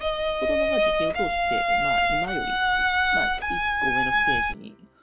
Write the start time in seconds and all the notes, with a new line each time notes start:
0.00 D#5
1.15 F5
2.27 F#5
3.41 G#5